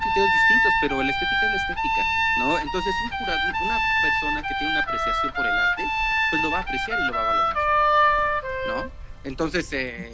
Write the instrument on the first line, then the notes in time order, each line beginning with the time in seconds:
oboe
0.00 A5
0.88 G5
1.76 A5
2.66 A#5
3.11 G5
3.53 A5
4.42 G5
4.86 E5
5.34 F5
5.76 A5
6.66 G5
6.89 F5
7.11 E5
7.54 D5
8.42 C5